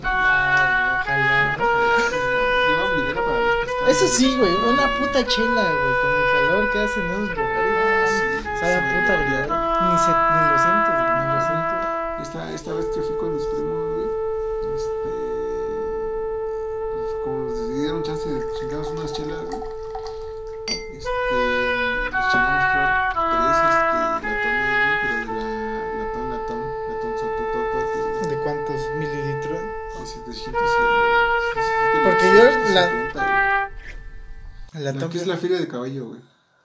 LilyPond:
\new Staff \with { instrumentName = "oboe" } { \time 4/4 \tempo 4 = 57 fis'4 gis'8 ais'8 b'4 ais'8 b'8 | cis''4 b'2 a'4 | gis'4 e'2. | a'1~ |
a'1 | b'4 fis'4 e'4 gis'4 | a'1~ | a'4 ais'4 a'4. g'8 | }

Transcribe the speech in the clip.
no, ojalá, ¿no? Ojalá, Lleva hielera para los pescados. Eso sí, güey, una puta chela, güey, con el calor que hacen en esos lugares, ah, sí, sabe puta gloria. Ni, se, ni lo sientes, güey, ni lo sientes. Esta, esta vez que fui con mis primos, güey, este, pues como nos decidieron chance de chingarnos unas chelas, güey, este, nos chingamos creo tres este, latones, güey, pero de la latón, latón, latón sotototote, güey. ¿De cuántos mililitros? De 700 y algo, güey. Porque yo la... güey. Latón que es la feria de caballo, güey.